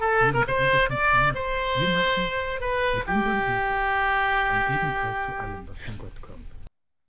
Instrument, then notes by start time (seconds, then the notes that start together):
oboe
0.00 A4
0.34 A#4
0.47 C5
0.89 D5
1.34 C5
2.60 B4
3.06 G4